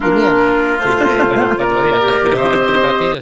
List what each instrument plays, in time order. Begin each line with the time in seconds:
0.00 bassoon A#3, clarinet D4, oboe F4, flute A#4
0.79 bassoon A3, clarinet F4, flute C5
1.58 bassoon A#3, oboe A#4, flute D5
2.00 clarinet G4
2.35 bassoon C4, oboe C5, flute D#5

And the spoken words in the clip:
quiniela. Sí, sí, bueno, cuatro días no, pero un ratillo